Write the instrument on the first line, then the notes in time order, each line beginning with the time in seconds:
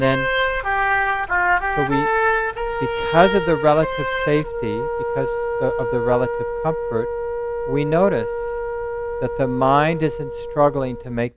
oboe
0.00 C5
0.63 G4
1.28 F4
1.60 G4
1.89 A4
2.55 A#4
3.81 C5
4.43 A#4